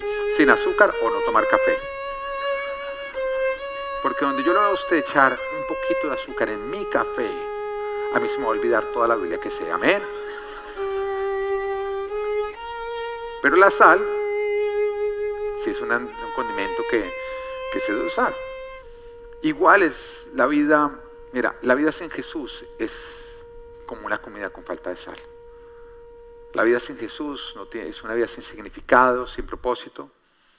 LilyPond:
\new Staff \with { instrumentName = "violin" } { \time 4/4 \tempo 4 = 67 gis'4 ais'8 c''8 cis''4. c''8 | cis''2 c''4 gis'4~ | gis'1 | g'4. gis'8 ais'4 gis'4~ |
gis'2 ais'4 c''4~ | c''4 ais'2.~ | ais'1~ | ais'1 | }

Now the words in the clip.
sin azúcar o no tomar café? Porque donde yo le voy a usted echar un poquito de azúcar en mi café, a mí se me va a olvidar toda la Biblia que sea. Amén. Pero la sal, si es un condimento que, que se debe usar. Igual es la vida, mira, la vida sin Jesús es como una comida con falta de sal. La vida sin Jesús no tiene, es una vida sin significado, sin propósito.